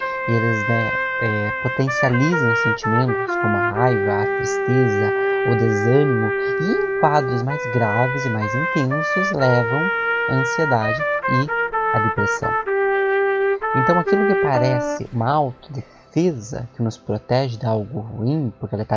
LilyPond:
\new Staff \with { instrumentName = "trumpet" } { \time 4/4 \tempo 4 = 128 c''1 | d''8 c''8 ais'4 a'8 g'8 f'4 | g'1~ | g'1 |
b'2 c''4 d''4 | ais'2. dis''8 d''8 | c''8 ais'8 a'4 ais'8 a'8 g'4~ | g'4 a'4 g'4 d'4 | }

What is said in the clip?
eles né, é, potencializam sentimentos como a raiva, a tristeza, o desânimo e em quadros mais graves e mais intensos levam a ansiedade e a depressão. Então, aquilo que parece uma autodefesa que nos protege de algo ruim, porque ela está